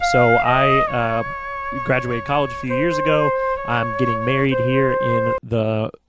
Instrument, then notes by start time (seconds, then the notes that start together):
flute
0.00 F5
0.44 D#5
0.87 C#5
2.68 C5
3.56 C#5
4.50 C5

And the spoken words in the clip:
So I uh, graduated college a few years ago. I'm getting married here in the